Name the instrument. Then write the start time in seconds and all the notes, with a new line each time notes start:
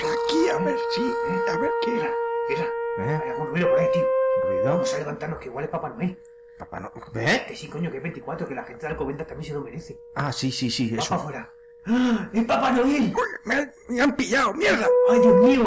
horn
0.00 A#4
3.61 C5
5.05 A#4
14.83 B4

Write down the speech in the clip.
aquí, a ver si... A ver qué... Mira, ¿Eh? hay algún ruido por ahí, tío. ¿Ruido? Vamos a levantarnos que igual es Papá Noel. Papá no... ¿Eh? Que sí, coño, que es 24, que la gente de Alcobendas también se lo merece. Ah, sí, sí, sí, Vamos eso. para afuera. ¡Ah! ¡Es Papá Noel! Uy, me, me han pillado, mierda. ¡Ay, Dios mío!